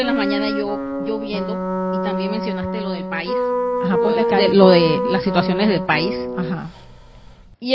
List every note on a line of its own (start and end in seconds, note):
0.00 0.64 C#4
0.64 1.30 C#3
1.32 3.24 F#3
3.24 3.90 B3
3.90 4.55 A#3
4.56 5.21 B3
5.24 5.89 F#3
5.89 6.54 B2